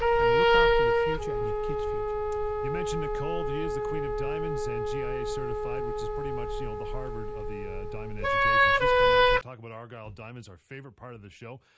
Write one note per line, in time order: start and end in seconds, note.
0.00 1.17 A#4
1.17 8.22 G#4
8.22 8.80 C#5
8.80 9.39 B4